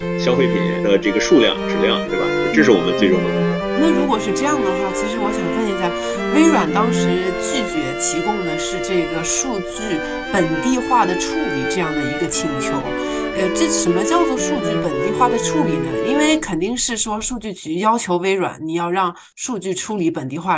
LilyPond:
<<
  \new Staff \with { instrumentName = "violin" } { \time 4/4 \tempo 4 = 117 c''2 d''4 dis''4 | f''4 dis''4 d''2 | c''2. d''4 | e''4 f''2.~ |
f''2. g''4~ | g''4 a''4 g''4 fis''4 | e''4 d''2 cis''4 | d''4 cis''8 b'4. cis''4 | }
  \new Staff \with { instrumentName = "violin" } { \time 4/4 a'2 ais'2 | b'4 c''2 b'4 | g'2 f'2 | g'4 a'4 c''4 d''4~ |
d''1 | c''8 ais'8 a'2.~ | a'8 g'8 fis'4 b'4 a'4~ | a'8 gis'8 a'4. gis'8 a'4 | }
  \new Staff \with { instrumentName = "viola" } { \time 4/4 f'2. g'4 | f'4 g'4 gis'4 g'8 f'8 | dis'4. d'8 c'4 ais4~ | ais4 c'4 f'2~ |
f'2.~ f'8 d'8 | e'2. d'4 | cis'4 d'4 e'2 | d'8 e'8 fis'4 e'2 | }
  \new Staff \with { instrumentName = "cello" } { \time 4/4 f2 ais8 a8 g4 | d4 c4 f4 g4 | c4 c'8 ais8 a4 ais4 | g4 f4 a4 ais4~ |
ais2. b4 | c'4 cis'2 d'4 | a4 b8 a8 gis4 a8 cis'8 | fis8 e8 d4 e4 a4 | }
>>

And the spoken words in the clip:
消费品的这个数量、质量，对吧？就这是我们最终的目标。那如果是这样的话，其实我想问一下，微软当时拒绝提供的是这个数据本地化的处理这样的一个请求。呃，这什么叫做数据本地化的处理呢？因为肯定是说数据局要求微软你要让数据处理本地化。